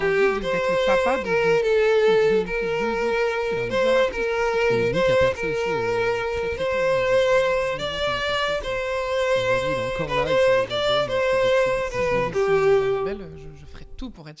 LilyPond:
\new Staff \with { instrumentName = "violin" } { \time 4/4 \tempo 4 = 146 g'4 c''2 ais'4 | a'2 ais'2~ | ais'4 c''4 ais'2 | c''4 ais'2. |
c''2. d''4~ | d''4 c''2.~ | c''8 b'8 c''4 d''4 c''4~ | c''4 b'4 g'2 | }